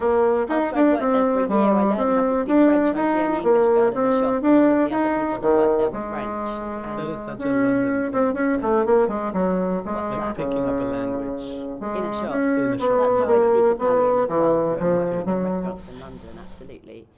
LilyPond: \new Staff \with { instrumentName = "bassoon" } { \time 4/4 \tempo 4 = 122 ais4 dis'8 d'8 c'4 g4 | c'4 d'4 dis'4 ais4 | c'4 d'4 dis'4 dis4 | gis2. cis'4~ |
cis'8 c'8 cis'8 a8 ais8 gis8 fis4 | gis4 cis2. | gis4 cis'4 b4 ais4 | b4 e4 f4 fis4 | }